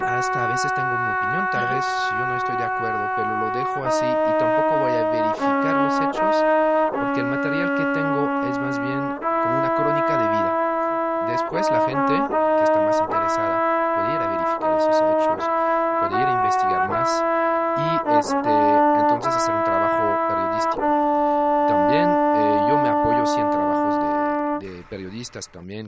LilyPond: \new Staff \with { instrumentName = "trombone" } { \time 4/4 \tempo 4 = 78 fis'1~ | fis'4 dis'2 cis'4 | dis'4 cis'2. | e'2. dis'8 cis'8 |
dis'4 e'2 dis'4 | e'4 fis'4 e'4. d'16 cis'16 | d'4 e'2 d'4~ | d'1 | }